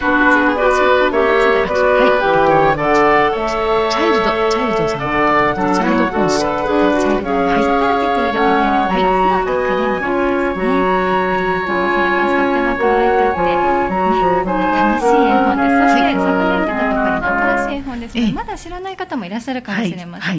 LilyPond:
<<
  \new Staff \with { instrumentName = "flute" } { \time 4/4 \tempo 4 = 108 b'4 d''4 e''4 d''4 | g''4 fis''4 e''2~ | e''4 fis''2.~ | fis''4 f''2 fis''4 |
ais''4 gis''2 ais''4~ | ais''4 gis''2 fis''4 | gis''4 ais''4 gis''4 fis''4 | f''4 dis''2 cis''4 | }
  \new Staff \with { instrumentName = "oboe" } { \time 4/4 fis'4 b'4 cis''4 b'4~ | b'8 cis''8 d''4 cis''2~ | cis''4 d''4 a'8 cis''8 a'8 b'8~ | b'4 cis''2.~ |
cis''4 dis''4 cis''2~ | cis''1~ | cis''2 c''4 ais'4 | gis'4 ais'4 gis'8 fis'8 f'4 | }
  \new Staff \with { instrumentName = "clarinet" } { \time 4/4 d'4 fis'4 g'4 fis'4 | g'4 a'2.~ | a'2 d'8 e'8 fis'8 a'8 | gis'8 fis'8 gis'2 cis'4 |
fis'2 f'4 fis'4~ | fis'4 f'2 fis'4 | f'4 fis'4 dis'4 cis'4~ | cis'2 c'4 gis4 | }
  \new Staff \with { instrumentName = "bassoon" } { \time 4/4 b2 ais4 b4 | e4 d4 a2~ | a4 d4 fis4 d4 | d'4 cis'2 a8 gis8 |
fis4 b4 cis'4 fis4~ | fis4 cis4 cis'4 ais4 | f8 cis8 fis8 f8 fis8 gis8 ais8 c'8 | cis'4 fis4 gis4 cis4 | }
>>